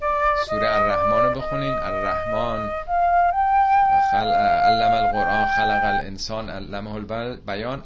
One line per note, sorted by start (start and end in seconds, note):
0.00 0.46 D5
0.47 0.89 D#5
0.89 1.35 D5
1.38 2.86 D#5
2.86 3.31 F5
3.31 4.21 G5
4.21 5.12 F5
5.12 6.01 G5